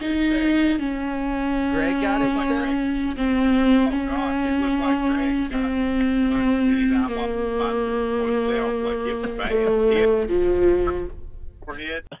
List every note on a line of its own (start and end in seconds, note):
0.00 0.79 D#4
0.79 3.15 C#4
3.16 3.91 C4
3.91 5.49 C#4
5.51 7.08 C4
7.08 9.44 A#3
9.49 10.28 A3
10.28 11.07 F3